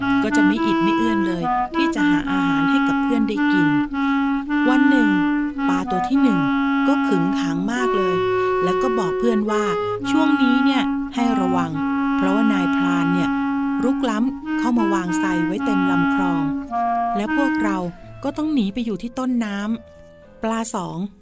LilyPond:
\new Staff \with { instrumentName = "clarinet" } { \time 4/4 \tempo 4 = 108 cis'8 d'8 e'4. b8 e'8 d'8 | cis'2 d'4 cis'4 | d'2 cis'8 b8 cis'4~ | cis'2 fis'2~ |
fis'4 gis'4 cis'2 | c'4 cis'2.~ | cis'2 dis'8 e'8 dis'4 | cis'2 ais4 dis'4 | }